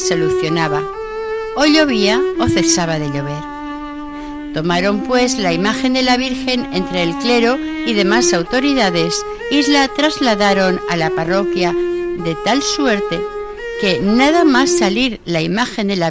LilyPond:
\new Staff \with { instrumentName = "viola" } { \time 4/4 \tempo 4 = 128 fis'4 g'4 a'4. g'8 | fis'4 e'4 d'2~ | d'2 c'2~ | c'2 cis'2 |
dis'4 f'4 gis'2 | ais'4 gis'2~ gis'8 fis'8 | f'2 gis'2~ | gis'4 ais'4 gis'8 fis'8 f'4 | }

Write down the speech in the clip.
solucionaba. O llovía o cesaba de llover. Tomaron pues la imagen de la Virgen entre el clero y demás autoridades y la trasladaron a la parroquia de tal suerte que nada más salir la imagen de la